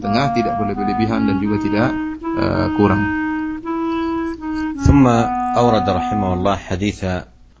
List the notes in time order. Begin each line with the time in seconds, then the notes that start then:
0.00 A#3
0.72 B3
1.08 C#4
1.43 D#4
2.21 E4
2.50 D#4
3.62 E4
4.37 D#4
4.73 C#4
5.08 B3